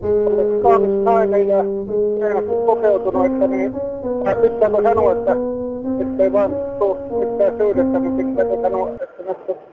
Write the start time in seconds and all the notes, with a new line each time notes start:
0.01 G#3
0.63 G3
1.87 G#3
2.47 A#3
3.12 C4
3.73 C#4
4.02 B3
4.34 A#3
4.64 G#3
4.95 A#3
5.26 B3
5.84 C4
6.48 C#4
7.10 A#3
7.73 C4
8.35 A#3